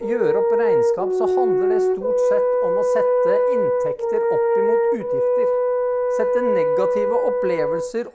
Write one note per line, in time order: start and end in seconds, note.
0.00 0.98 A#4
0.98 1.98 F#4
2.00 3.98 B4
3.98 4.98 A#4
4.99 7.95 B4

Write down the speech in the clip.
gjør opp regnskap, så handler det stort sett om å sette inntekter opp imot utgifter. Sette negative opplevelser